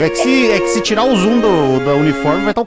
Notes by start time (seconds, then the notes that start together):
0.00 A#3 F4 A#4 C#5
0.85 C4 D#4 G#4 D#5
1.71 C#4 F5